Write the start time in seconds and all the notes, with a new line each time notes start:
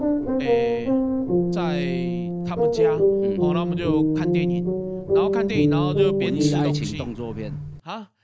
0.00 D4
0.26 C4
0.44 A#3
0.85 C4
1.28 F3
2.56 A#3
2.75 A3
2.98 G3
3.37 F3
3.84 D#3
4.23 F3
4.65 F#3
5.08 G3
5.54 D3
5.94 G3
6.35 D3